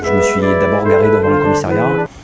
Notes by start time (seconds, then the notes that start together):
0.00 G#3 B3 B4 E5
0.41 E4 D5
0.83 A3 A4 C5
1.03 B4
1.22 D3 F4 C5
1.42 D4
1.65 E3 B3 G#4 B4
1.87 C4
1.96 D4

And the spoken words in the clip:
Je me suis d'abord garé devant le commissariat.